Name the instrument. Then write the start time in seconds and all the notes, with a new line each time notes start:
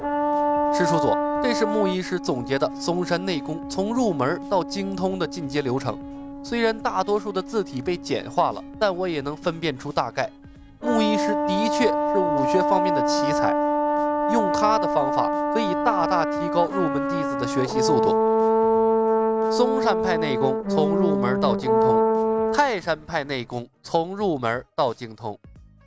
trombone
0.00 D4
1.96 C#4
10.82 D4
16.70 C#4
17.70 A3
20.64 G3
21.62 A3